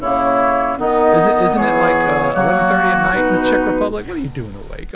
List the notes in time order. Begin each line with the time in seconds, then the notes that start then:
0.00 C#3 A#3 E4 C#5
0.77 D#3 B3 D#4 D#5
1.56 E3 G#4 C#5
2.33 F#3 A#3 F#4
3.12 B2 D#4 B4